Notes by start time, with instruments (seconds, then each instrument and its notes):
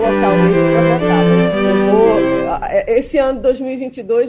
0.00 cello G3, viola D4, violin G4 B4
0.29 cello F3
0.51 cello E3, viola E4, violin C5
0.99 cello F3, viola D4, violin A4 D5
1.26 viola C4
1.50 cello G3, viola B3, violin G4
2.01 cello C3, viola E4, violin C5